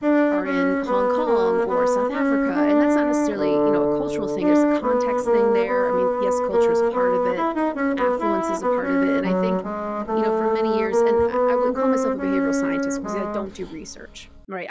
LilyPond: \new Staff \with { instrumentName = "bassoon" } { \time 4/4 \tempo 4 = 143 d'4 cis'4 b4 ais4 | b4 cis'4 d'2 | d2~ d8 d'4 b8~ | b8 ais4 b2 ais8~ |
ais8 b4 e'8 dis'8 cis'8 b8 e'8~ | e'8 b8 cis'4 fis4 gis4 | a2 ais4 b4 | c'4 cis'2 gis4 | }